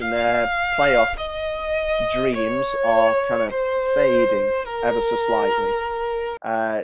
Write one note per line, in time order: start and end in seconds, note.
0.00 1.15 F5
1.17 2.32 D#5
2.34 3.49 C#5
3.50 4.65 C5
4.65 6.37 A#4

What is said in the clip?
and their playoff dreams are kind of fading ever so slightly. Uh,